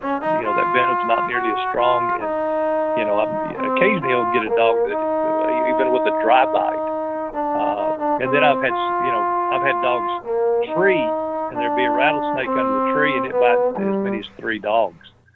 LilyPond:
\new Staff \with { instrumentName = "trombone" } { \time 4/4 \tempo 4 = 135 cis'8 dis'8 f'2 fis'4 | f'4 dis'2. | c'4 f'4 ais4 dis'4~ | dis'1~ |
dis'8 d'4 dis'8 d'8 c'4 f'8~ | f'2. ais4 | dis'2 d'2 | c'2 b4 g4 | }